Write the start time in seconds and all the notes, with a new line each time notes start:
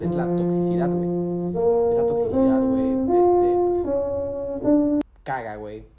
0.02 F3
1.53 A#3
2.31 C4
3.07 F4
3.84 C#4
4.64 D4